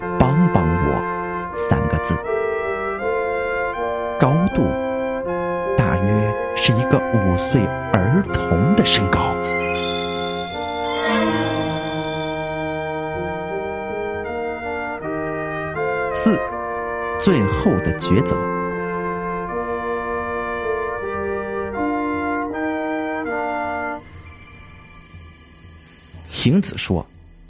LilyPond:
<<
  \new Staff \with { instrumentName = "trumpet" } { \time 4/4 \tempo 4 = 80 c''2 d''4 e''4 | f''4 g''2 gis''4~ | gis''4 g''2 f''4~ | f''2. g''4~ |
g''2. f''4 | dis''4 f''8 dis''8 d''4 c''8 d''8 | c''2 d''2~ | d''4 f''4 g''4 f''4 | }
  \new Staff \with { instrumentName = "horn" } { \time 4/4 a'2 ais'2 | c''4 d''4 c''2~ | c''2~ c''8 ais'8 gis'4~ | gis'2 ais'2~ |
ais'1~ | ais'4 c''4 ais'2 | a'2 ais'2~ | ais'1 | }
  \new Staff \with { instrumentName = "trombone" } { \time 4/4 f'2. g'4 | f'2 e'4 f'4~ | f'2 e'4 c'4~ | c'2 d'4 dis'4~ |
dis'2.~ dis'8 d'8 | g'4 f'2 g'4 | c'4 f'2. | g'4 f'4 dis'4 d'4 | }
  \new Staff \with { instrumentName = "tuba" } { \time 4/4 f2 ais4 a8 g8 | a4 ais4 c'4 f8 g8 | gis8 ais8 c'4 c4 f4~ | f2 ais4 dis4~ |
dis4. f8 g8 gis8 ais4 | dis4 a4 ais4 dis4 | f2 ais4. a8 | g4 d'4 dis'4 ais4 | }
>>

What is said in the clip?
“帮帮我”三个字，高度大约是一个五岁儿童的身高。四，最后的抉择。晴子说